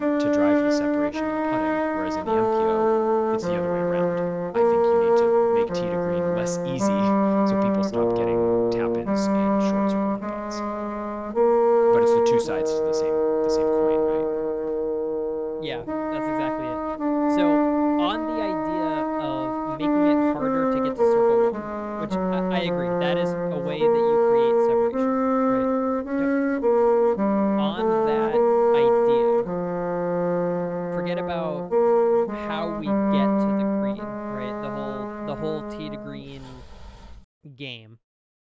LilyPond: \new Staff \with { instrumentName = "bassoon" } { \time 4/4 \tempo 4 = 53 d'4 dis'4 a4 f4 | ais4 f4 g4 ais,4 | g4 gis4 ais4 dis4~ | dis2 dis'4 d'4 |
dis'4. d'8 c'8 ais8 gis8 fis8 | f4 ais4 c'4 cis'8 ais8 | g8 a8 ais4 f2 | ais8 gis8 g4 gis2 | }